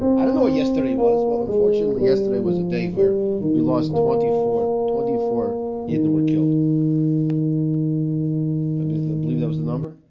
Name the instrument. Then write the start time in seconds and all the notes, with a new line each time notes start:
tuba
0.00 C4
0.97 A#3
1.47 G#3
1.99 G3
2.44 F3
2.95 G3
3.40 D#3
3.93 A#3
5.88 D#3